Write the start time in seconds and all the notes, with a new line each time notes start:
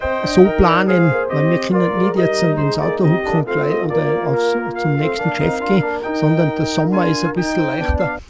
0.00 C4 C5 D#5 G5
0.21 D4
0.43 D#4 A#4
0.66 D5
0.86 G#3 G#4 C5 F5
1.11 A#3
1.28 C4 G4 D#5
1.71 A#3 F4 A#4 D5
1.94 G#3
2.16 G3 D#4 D#5
2.56 G#3 G#4 C5
2.80 A#3 D5
2.99 C4 G4 D#5
3.23 A#3 D4
3.45 A3 C4 F4 F5
3.68 D#5
3.88 A#3 D5
4.33 A#4
4.74 F5
4.98 A3 C4
5.17 A#3 D4 A#4
5.39 C4 D#4
5.60 D4 F4
5.80 A#3 D4
6.02 D#4 G5
6.89 D4 F4 G#5
7.35 D#4 G5
7.55 C5
7.77 B3 D4 D5
7.98 F5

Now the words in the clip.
so planen, weil wir können nicht jetzt ins Auto hucken oder aufs, zum nächsten Geschäft gehen, sondern der Sommer ist ein bisschen leichter,